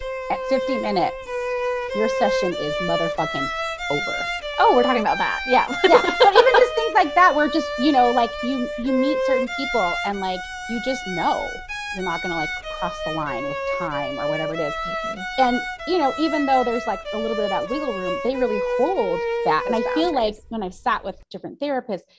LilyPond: \new Staff \with { instrumentName = "violin" } { \time 4/4 \tempo 4 = 95 c''2 b'4 c''4 | d''4 e''4 f''4 d''4 | g''4 f''4 dis''4 d''4~ | d''2 c''4 f''4 |
fis''2~ fis''8 gis''8 fis''4 | dis''4 cis''4 d''4 e''4 | fis''4 e''2 d''4 | cis''4 b'4 ais'4 b'4 | }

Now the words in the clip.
at 50 minutes, your session is motherfucking over. Oh, we're talking about that. Yeah. yeah. But even just things like that, where just, you know, like you you meet certain people and like you just know you're not going to like cross the line with time or whatever it is. Mm-hmm. And, you know, even though there's like a little bit of that wiggle room, they really hold that. Those and I boundaries. feel like when I've sat with different therapists,